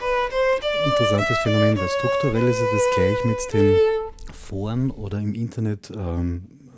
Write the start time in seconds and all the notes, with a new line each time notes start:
0.00 B4
0.30 C5
0.62 D5
1.18 E5
1.45 D5
1.75 C#5
2.34 B4
3.50 A4